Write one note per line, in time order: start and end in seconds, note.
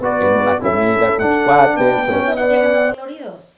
0.00 0.59 B3
0.00 0.60 F#4
0.00 0.59 B4
0.00 0.62 D5
0.60 1.20 C#4
0.60 1.19 E4
0.60 1.76 A4
0.60 1.19 E5
1.19 2.07 D4
1.19 1.75 D4
1.19 1.76 F#5
1.75 2.93 B3
1.75 2.05 B4
1.75 2.35 G5
2.07 2.36 C#4
2.07 2.37 C#5
2.36 2.94 B3
2.36 2.94 D5
2.36 2.94 F#5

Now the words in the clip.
en una comida con tus cuates. Entonces todos llegan adoloridos.